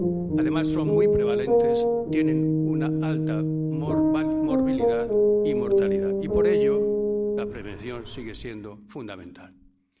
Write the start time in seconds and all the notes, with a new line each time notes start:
0.00 F3
0.29 D#3
0.85 G#3
1.47 A#3
2.06 D#3
3.89 D#4
4.49 C4
4.79 A#3
5.08 G#3
5.67 G3
6.28 G#3